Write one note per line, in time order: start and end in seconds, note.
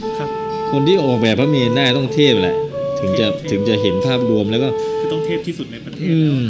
0.00 1.36 A4
1.36 2.05 B4
2.05 2.71 A4
2.71 3.39 C#5
3.43 4.43 B4
4.43 5.45 A4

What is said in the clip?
ครับคนที่ออกแบบพระเมรุได้ต้องเทพแหละถึงจะเทพถึงจะเห็นภาพรวมแล้วก็คือต้องเทพที่สุดในประเทศอืม